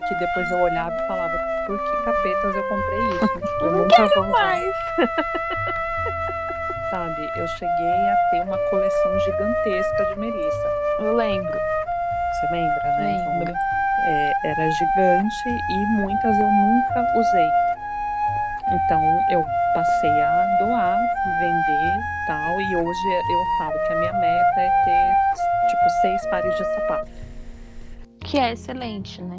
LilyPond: \new Staff \with { instrumentName = "flute" } { \time 4/4 \tempo 4 = 71 f''4 e''4 d''4 c''4 | d''4 e''2.~ | e''4 f''4 d''4 dis''4 | d''4. dis''8 f''2 |
g''4 gis''8 g''8 gis''4 g''4 | f''4 gis''4 g''4 f''4~ | f''4 g''4 gis''4 ais''4 | dis''8 f''8 g''4 f''4 dis''4 | }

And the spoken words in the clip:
que depois eu olhava e falava, por que capetas eu comprei isso? Eu não nunca vou usar." Mas Sabe, eu cheguei a ter uma coleção gigantesca de Melissa. eu lembro, Você lembra, né? Então, lembro. é, era gigante e muitas eu nunca usei. Então eu passei a doar, vender tal. E hoje eu falo que a minha meta é ter tipo seis pares de sapato. Que é excelente, né?